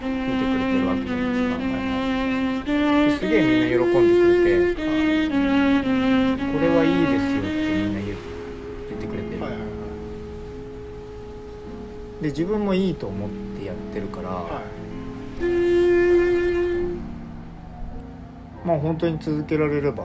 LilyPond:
\new Staff \with { instrumentName = "viola" } { \time 4/4 \tempo 4 = 113 c'2 b4 c'4~ | c'4 d'4 dis'4 f'4~ | f'4 dis'4 cis'4 c'4 | cis'2 dis'4 gis'4~ |
gis'1~ | gis'1~ | gis'1~ | gis'4 f'2. | }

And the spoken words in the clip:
見てくれてるわけじゃないですか、はいはい。ですげえみんな喜んでくれてはこれはいいですよってみんな言ってくれてる、いはいはい。で自分もいいと思ってやってるから、はまあ本当に続けられれば。